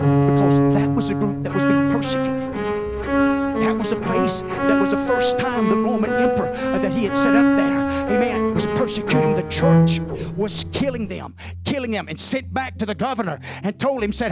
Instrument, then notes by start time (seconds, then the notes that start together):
double bass
0.00 C#3
1.52 C#4
2.03 C4
2.54 G#3
3.05 C#4
3.55 A3
3.79 G#3
4.05 F#3
4.56 C#4
5.06 B3
5.55 A3
6.05 B3
6.56 C4
7.07 C#4
8.07 B3
8.32 A3
8.58 G#3
9.11 D#3
9.60 E3